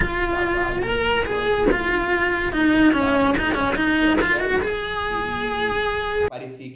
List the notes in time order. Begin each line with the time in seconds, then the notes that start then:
0.00 F4
0.82 A#4
1.25 G#4
1.71 F4
2.52 D#4
2.93 C#4
3.38 D#4
3.54 C#4
3.75 D#4
4.21 F4
4.39 F#4
4.61 G#4